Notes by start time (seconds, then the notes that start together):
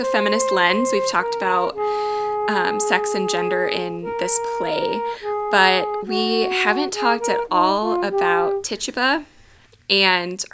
0.00 C5
1.18 A#4
1.72 G#4
4.01 A#4
5.20 G#4
6.04 F#4
6.92 G#4
7.18 A#4
7.48 D#4
7.79 F4
8.08 G4